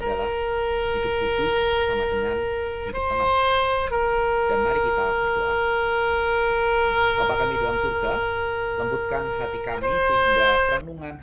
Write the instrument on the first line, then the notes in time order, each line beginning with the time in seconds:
oboe
0.00 A#4
2.93 C5
3.91 A#4
9.81 C5